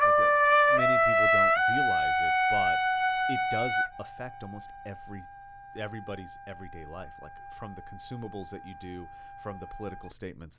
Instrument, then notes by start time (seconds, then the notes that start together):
trumpet
0.00 D5
0.78 E5
1.55 F#5
3.89 G5